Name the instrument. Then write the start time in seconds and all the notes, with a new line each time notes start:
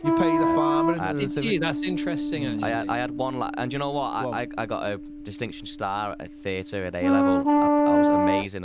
saxophone
0.00 E4
0.95 D4
6.98 C#4
7.42 D4